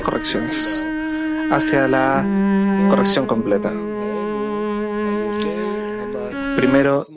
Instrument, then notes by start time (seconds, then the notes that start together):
cello
0.00 D#4
2.13 G3
3.15 G#3
6.31 C#4